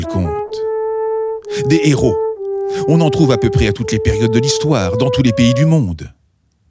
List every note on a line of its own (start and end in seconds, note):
0.02 0.23 E4
0.23 0.47 G#4
0.48 1.43 A4
1.44 1.91 G#4
1.93 2.35 A4
2.35 3.78 G4
3.80 4.76 A4
4.76 5.23 B4
5.23 5.71 C#5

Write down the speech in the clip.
le compte. Des héros. On en trouve à peu près à toutes les périodes de l'histoire, dans tous les pays du monde.